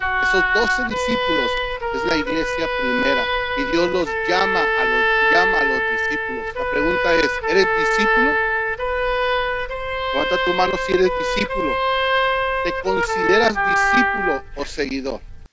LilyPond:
\new Staff \with { instrumentName = "oboe" } { \time 4/4 \tempo 4 = 133 fis'2 b'2 | ais'4 b'2.~ | b'4 a'2.~ | a'2~ a'8 b'4.~ |
b'8 a'2. b'8~ | b'4. c''2~ c''8~ | c''8 b'4 c''2~ c''8~ | c''8 ais'8 a'4 g'2 | }